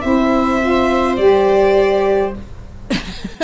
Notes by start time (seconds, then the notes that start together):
0.00 C4 E4 C5 E5
0.60 F4
1.16 G3 G4 D5